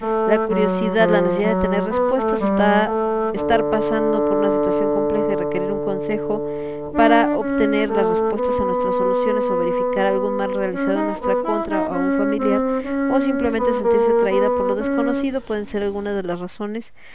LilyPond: \new Staff \with { instrumentName = "bassoon" } { \time 4/4 \tempo 4 = 126 a4 fis4 f4 fis4 | b8 a8 g4 a4 d4~ | d1~ | d2~ d8 d'4 cis'8~ |
cis'8 a4 b2~ b8~ | b2~ b8 cis'8 dis'8 b8 | e'8 dis'8 cis'4 c'4 cis'4~ | cis'8 b8 ais4 b4 cis'4 | }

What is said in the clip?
La curiosidad, la necesidad de tener respuestas, está estar pasando por una situación compleja y requerir un consejo para obtener las respuestas a nuestras soluciones o verificar algún mal realizado en nuestra contra o a un familiar o simplemente sentirse atraída por lo desconocido pueden ser algunas de las razones